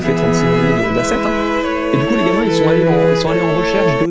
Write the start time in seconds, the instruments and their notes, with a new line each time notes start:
0.00 cello E3, viola B3, violin G#4 E5
0.82 cello G#3, viola E4, violin B4
1.63 cello A3, violin C#5
2.05 violin A4
2.44 cello E3, violin B4
2.87 violin G#4
3.26 cello A3, violin A4 C#5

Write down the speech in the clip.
fait 36 millions d'assets. hein. Et du coup, les gamins, ils sont allés en, ils sont allés en recherche de